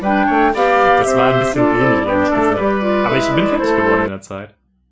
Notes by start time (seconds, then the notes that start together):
0.00 G3 D4 B4 G5
0.26 A3 C#5
0.53 B3 G4 D5 F5
1.03 C4 C5 E5
1.53 D4 F4 A4 D5
1.77 C4 E4
2.04 B3 D4 G4
2.30 A3 A4
2.56 G3 G4 B4
2.81 F4
3.08 G#3 E4 E5
3.32 D5
3.58 A3 A4 C5